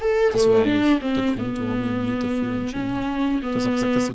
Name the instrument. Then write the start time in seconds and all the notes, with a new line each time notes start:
viola
0.00 A4
0.34 A3
0.65 D4
1.01 C4
1.38 B3
2.72 C#4
3.42 B3